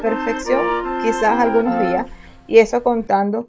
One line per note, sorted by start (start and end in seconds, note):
0.00 0.44 C4
0.00 0.43 D#4
0.00 0.45 C5
0.00 0.41 A5
0.43 0.82 A#3
0.43 1.23 F4
0.43 0.83 D5
0.43 0.84 A#5
0.82 1.23 C4
0.82 1.42 C5
0.82 1.24 A5
1.23 1.66 C3
1.23 1.64 E4
1.23 1.64 G5
1.42 1.63 A#4
1.63 2.07 F3
1.63 2.06 C4
1.63 2.04 A4
1.63 2.05 F5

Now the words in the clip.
perfección quizás algunos días y eso contando